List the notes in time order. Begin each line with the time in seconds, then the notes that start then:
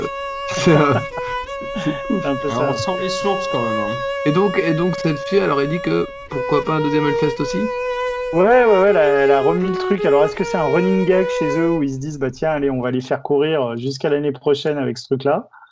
0.00 C#5
1.11 B4
1.46 C#5
6.31 B4
6.65 A#4
7.37 B4
8.50 A#4
8.86 G#4
9.61 F#4
9.97 G#4
10.37 A#4
11.09 B4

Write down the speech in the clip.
Ouais. Alors, ça. on sent les sources quand même. hein. Et donc, et donc, cette fille, elle aurait dit que pourquoi pas un deuxième Hellfest aussi? Ouais, ouais, ouais, elle a, elle a remis le truc. Alors, est-ce que c'est un running gag chez eux où ils se disent, bah tiens, allez, on va les faire courir jusqu'à l'année prochaine avec ce truc-là?